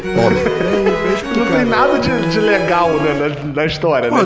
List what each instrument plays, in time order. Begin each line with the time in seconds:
0.00 cello F#3, viola F#4, violin A#4 F#5
0.43 cello B3, violin B4 D#5
0.64 cello A#3
0.82 cello G#3, viola G#4, violin E5
1.21 cello A#3, viola C#4, violin C#5 F#5
1.60 cello B3, viola F#4, violin B4 D#5
2.02 cello E3, viola E4, violin G#5
2.46 cello E4
2.83 cello C#4, violin C#5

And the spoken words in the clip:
Óbvio. Bem, bem explicado. Não tem nada de, de legal né, na, na história, Pô, né?